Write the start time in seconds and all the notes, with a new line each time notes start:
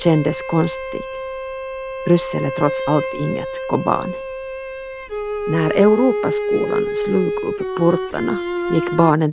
0.00 C5
5.08 G#4
7.59 F#4
8.15 F4